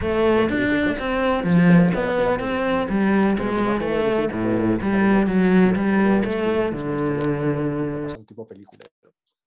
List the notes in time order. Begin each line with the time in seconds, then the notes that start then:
0.01 A3
0.49 D4
0.98 C4
1.43 F3
1.94 B3
2.39 C4
2.89 G3
3.38 G#3
3.81 A3
4.32 A2
4.81 G3
5.26 F#3
5.75 G3
6.24 A3
6.72 D3